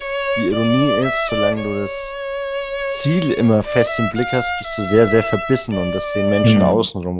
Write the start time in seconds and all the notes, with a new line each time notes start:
0.00 C#5
0.51 D5
1.02 E5
1.28 D5
1.56 C#5
3.63 D5
3.87 E5
4.15 F5
4.63 E5
5.71 D5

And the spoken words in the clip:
die Ironie ist, solange du das Ziel immer fest im Blick hast, bist du sehr, sehr verbissen und das sehen Menschen mhm. außenrum.